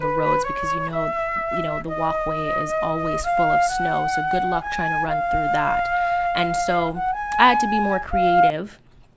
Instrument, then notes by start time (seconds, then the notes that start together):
flute
0.00 B4
0.43 C#5
0.91 E5
1.87 D#5
3.23 F5
3.68 F#5
4.60 G#5
5.07 F5
6.93 F#5
7.12 G#5
8.10 F5